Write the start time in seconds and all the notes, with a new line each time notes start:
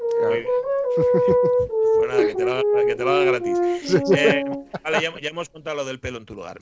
0.00 A#4
0.44 B4
0.63 C#5
0.84 B4
1.69 A4
2.09 G#4
2.34 F#4
2.54 G#4
2.98 F#4
3.39 F4
3.82 C#4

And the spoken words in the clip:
Muy bien. Pues nada, que te lo haga, gratis. Eh, vale, ya, hemos contado lo del pelo en tu lugar.